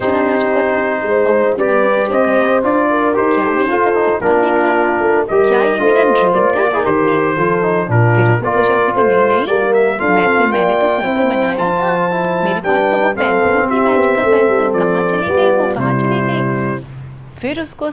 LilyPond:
<<
  \new Staff \with { instrumentName = "trumpet" } { \time 4/4 \tempo 4 = 114 c''2. d''4 | dis''4 d''4 c''2 | ais'2 dis''2 | d''4 c''2 ais'4 |
d''4 c''4 d''8 e''8 f''4 | g''2 a''2 | g''4 f''4 e''2 | d''2 c''2 | }
  \new Staff \with { instrumentName = "horn" } { \time 4/4 g'2 c''4 b'4 | c''4. ais'4 a'16 g'16 a'4 | f'2 ais'4 c''4~ | c''8 ais'4. a'4 f'4 |
ais'4 c''4 ais'4 a'4 | d''4 c''2. | b'4 a'4 g'4 a'4~ | a'4 g'8 f'8 e'2 | }
  \new Staff \with { instrumentName = "trombone" } { \time 4/4 dis'2. g'4~ | g'4 f'4 g'4 f'8 dis'8 | d'2 g'4 f'4~ | f'8 g'16 gis'16 g'4 f'8 dis'8 d'4 |
f'2 ais4 f'4~ | f'4 e'4 f'4 e'4 | d'4 c'2.~ | c'4 b4 g2 | }
  \new Staff \with { instrumentName = "tuba" } { \time 4/4 c'2 gis4 g4 | c'4 d'4 dis'4 f'4 | ais4. a8 g4 a4 | ais4 dis4 f4 ais,4 |
ais4 a4 g4 d'8 c'8 | ais4 c'4 f2 | g4 a8 b8 c'8 b8 a8 g8 | f4 g4 c2 | }
>>